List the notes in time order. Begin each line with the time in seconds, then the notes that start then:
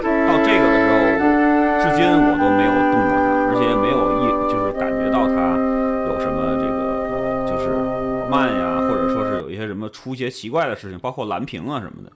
0.00 C#4 E4 A4 E5
1.17 D4 F#5
2.35 B3 G4 G5
3.53 D5
4.72 C4 D#5
7.08 C3
8.26 C4